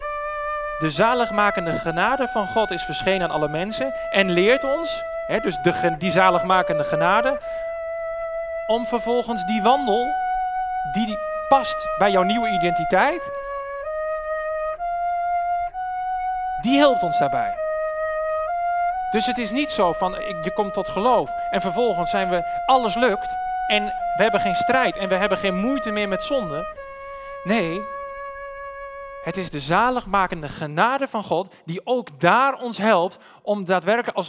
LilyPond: \new Staff \with { instrumentName = "flute" } { \time 4/4 \tempo 4 = 65 d''4 e''4 fis''2 | e''2 fis''8 e''8 d''4 | e''2 fis''2 | dis''4 f''4 cis''4 dis''4 |
f''4 fis''4 f''4 dis''4 | f''8 fis''8 dis''2 f''4~ | f''4 fis''4 f''4 dis''4~ | dis''4 cis''2. | }